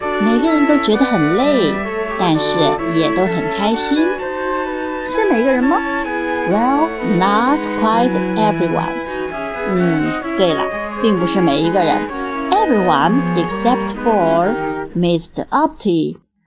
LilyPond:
<<
  \new Staff \with { instrumentName = "trumpet" } { \time 4/4 \tempo 4 = 129 d''4 e''4 fis''4 e''4~ | e''4 d''4 e''2 | fis''8 gis''8 a''2 gis''4 | a''4 gis''4 fis''2~ |
fis''4 gis''2.~ | gis''4 fis''4 e''8 dis''4 cis''8~ | cis''4 b'4 cis''4 dis''4 | cis''2 b'4 ais'4 | }
  \new Staff \with { instrumentName = "flute" } { \time 4/4 a'2 d''2 | cis''4 a'4 cis''4 a'4~ | a'8 b'8 c''4 b'2 | cis''4 gis'4 cis''4 b'4~ |
b'1 | e''4. dis''8 cis''4. c''8 | gis'2 fis'8 e'8 dis'4 | gis'4 ais'4 dis'8 f'8 g'4 | }
  \new Staff \with { instrumentName = "viola" } { \time 4/4 fis'4 e'4 b'2 | a'8 g'8 fis'4 e'4 a'4 | fis'2. e'4~ | e'2. dis'8 cis'8 |
dis'4 e'2~ e'8 fis'8 | gis'4 cis'8 dis'8 e'8 fis'8 gis'4 | e'4 dis'4 cis'4 b4~ | b4 ais4 b8 cis'8 dis'4 | }
  \new Staff \with { instrumentName = "cello" } { \time 4/4 d'4 cis'4 b8 a8 g4 | a4 d4 a4 cis'4 | d'4 dis'2 e'4 | cis'4 b4 a2 |
gis4 fis4 e4 e'8 dis'8 | cis'8 b8 ais8 c'8 cis'4 gis4 | cis'4 gis4 ais4 b4 | f4 g4 gis4 dis4 | }
>>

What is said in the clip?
每个人都觉得很累，但是也都很开心。是每个人吗？Well, not quite everyone。嗯，对了，并不是每一个人。Everyone except for Mr. Uppity.